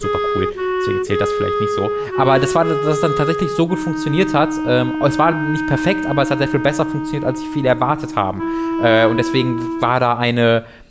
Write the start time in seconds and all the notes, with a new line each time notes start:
0.01 G#4
0.54 F#4
1.06 G#4
2.08 F#4
2.58 G#4
3.65 D#4
8.35 E4